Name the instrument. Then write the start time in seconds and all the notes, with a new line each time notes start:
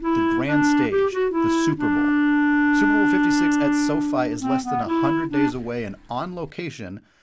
clarinet
0.00 E4
0.44 D4
0.89 G4
1.11 F#4
1.30 E4
1.77 D4
4.39 C4
4.62 B3
4.85 E4
5.28 D4